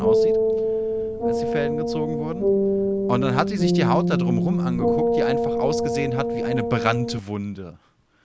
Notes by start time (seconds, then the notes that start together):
0.00 A3
1.19 A#3
2.39 G3
3.58 F3
4.81 A#3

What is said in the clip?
aussieht, als die Fäden gezogen wurden. Und dann hat sie sich die Haut da drumrum angeguckt, die einfach ausgesehen hat wie eine brannte Wunde